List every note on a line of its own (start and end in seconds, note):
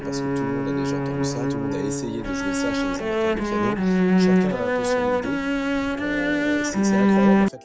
0.00 2.24 C#3
2.24 2.99 C#4
2.99 3.36 A3
3.39 3.76 G#3
3.76 4.50 F#3
4.50 5.24 B3
5.24 5.98 C#4
5.98 6.73 D4
6.74 7.48 G3